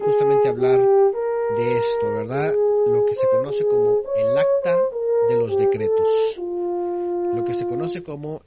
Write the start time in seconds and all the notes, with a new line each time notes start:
0.00 G#4
0.57 G4
1.13 A#4
2.31 G#4
3.16 C5
3.46 G#4
4.04 C#5
4.62 C5
4.91 A#4
5.48 G4
5.76 A4
6.36 F4